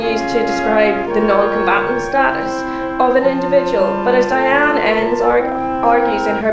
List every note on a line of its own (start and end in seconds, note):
0.00 1.05 C#4
0.00 2.12 F4
0.00 1.07 G#4
0.00 1.08 F5
1.05 2.12 A#3
1.05 2.15 C#5
1.05 3.19 G5
2.12 3.20 C4
2.12 3.19 E4
2.12 5.89 C5
3.19 3.75 F3
3.19 5.35 F4
3.19 5.34 A5
3.75 4.29 G3
4.29 4.82 A3
4.83 5.36 A#3
5.36 6.41 C4
5.36 6.41 E4
5.36 6.41 G5
5.89 6.41 A#4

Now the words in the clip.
used to describe the non combatant status of an individual, but as Diane Enns arg- argues in her